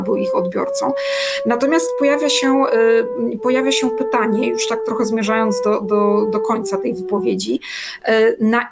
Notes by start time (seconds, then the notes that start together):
0.00 C5
0.53 C#5
1.61 B4
3.37 A4
5.23 B4
5.81 A4
6.59 G4
6.89 F#4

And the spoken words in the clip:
był ich odbiorcą. Natomiast pojawia się, y, pojawia się pytanie, już tak trochę zmierzając do, do, do końca tej wypowiedzi, y, na